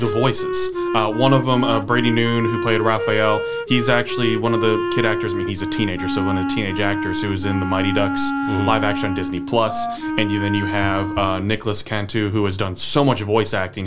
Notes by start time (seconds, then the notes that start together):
0.00 G#4
0.34 F#4
0.71 F4
1.07 D#4
1.46 C#4
1.85 D#4
2.21 F4
2.94 A#4
3.66 G#4
4.05 F#4
4.42 F4
5.54 D#4
5.93 C#4
6.64 D#4
7.38 C#4
9.62 A#3
9.97 D#4